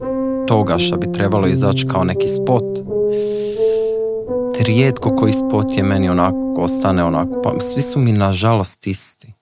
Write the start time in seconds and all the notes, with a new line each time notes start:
0.00 C4
0.74 F3
1.42 C3
2.13 G3
2.88 G#3
3.55 A3
4.27 B3
5.02 C4
7.30 B3